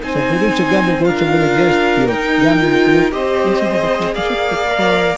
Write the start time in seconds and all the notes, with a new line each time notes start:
0.00 C4 D#4 C5 G#5
1.00 D4 F4 F5
1.06 A#4
2.07 D#4 G5
2.60 F4
3.11 C4 G4 C5 D#5
3.64 G#4
4.14 A#3 D5 F5
4.68 A#4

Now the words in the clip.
עכשיו אנחנו יודעים שגם במקומות שומרים נגיעה יש פגיעות, גם במקומות... יש את זה בכל, פשוט בכל...